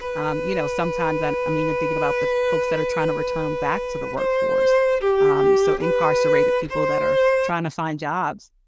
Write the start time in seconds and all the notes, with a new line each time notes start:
0.00 B4
4.17 C5
5.00 G4
5.80 B4
6.69 C5